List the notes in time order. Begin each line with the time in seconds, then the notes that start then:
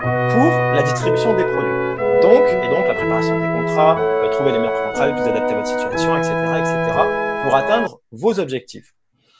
0.00 B2 F#4 B4 D#5
1.00 A3 D#4 F#4 B4
1.50 C#4
1.96 G#3 B3 B4 E5
2.49 F#3
2.93 E3 E4 A4
3.47 G#4
3.95 A3 C#5 F#5
4.93 B3 D#4 B4
5.91 E3 E4 G#5
6.93 G#3
7.40 C#5